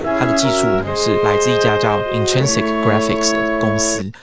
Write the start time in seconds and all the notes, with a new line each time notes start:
0.00 C#4 E4 G#4 E5
0.43 F#4 A#4
0.80 G#3 G#4 C5 D#5
2.05 F#4
2.41 A3 E4 C#5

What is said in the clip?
它的技术呢是来自一家叫 Intrinsic Graphics 的公司。